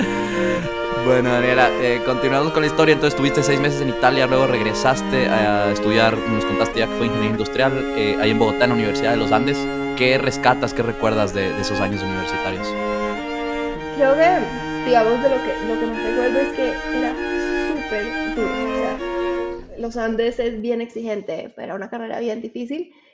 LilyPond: <<
  \new Staff \with { instrumentName = "violin" } { \time 4/4 \tempo 4 = 98 ais'8 c''8 d''4 dis''4 d''4 | dis''4 f''4 d''2 | dis''4 c''4 cis''4 dis''4 | f''1~ |
f''2 dis''8 gis''4 g''8~ | g''8 f''2 g''4.~ | g''2 gis''4 g''4 | gis''4 g''4 f''8 dis''8 cis''4 | }
  \new Staff \with { instrumentName = "violin" } { \time 4/4 f'4 ais'4 c''4 ais'4~ | ais'4 c''4 ais'2~ | ais'4 gis'4 f'4 gis'4~ | gis'1~ |
gis'2.~ gis'8 ais'8~ | ais'8 c''4 ais'2~ ais'8~ | ais'1~ | ais'2 c''4 ais'4 | }
  \new Staff \with { instrumentName = "viola" } { \time 4/4 d'8 dis'8 f'2. | g'4 f'2. | dis'2 cis'4 c'4 | cis'1~ |
cis'2~ cis'8 dis'4.~ | dis'4. d'4 dis'4.~ | dis'2 f'4 dis'4 | f'4 dis'4 c'4 f'4 | }
  \new Staff \with { instrumentName = "cello" } { \time 4/4 ais,4 ais4 a4 ais4 | dis4 a4 ais4 gis4 | g4 gis4 ais4 gis4 | cis'2 cis2~ |
cis4. cis'4 c'4 ais8~ | ais8 gis4 ais4 dis4.~ | dis4 dis'4 d'4 dis'4 | d'4 dis'4 a4 ais4 | }
>>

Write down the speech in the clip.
Bueno, Daniela, eh, continuamos con la historia. Entonces, estuviste seis meses en Italia, luego regresaste a estudiar, nos contaste ya que fue ingeniería industrial, eh, ahí en Bogotá, en la Universidad de los Andes. ¿Qué rescatas, qué recuerdas de, esos años universitarios? Creo que, digamos, de lo que, lo que más recuerdo es que era súper duro. O sea, los Andes es bien exigente, era una carrera bien difícil,